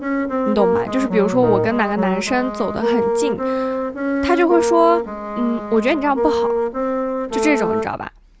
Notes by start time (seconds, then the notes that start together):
0.00 C#4
0.29 C4
0.56 A#3
0.85 G#3
1.09 F#3
1.41 D#3
1.68 G#3
1.95 F#3
2.25 G#3
2.79 A#3
3.37 C4
3.94 C#4
4.48 A#3
5.05 G#3
6.14 A#3
6.73 C4
7.30 A3